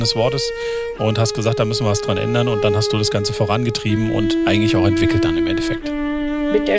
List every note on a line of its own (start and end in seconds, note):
0.00 0.97 A#4
0.98 3.88 G#4
3.88 5.81 E4
5.82 6.77 D4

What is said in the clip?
des Wortes. Und hast gesagt, da müssen wir was dran ändern und dann hast du das Ganze vorangetrieben und eigentlich auch entwickelt dann im Endeffekt. Mit der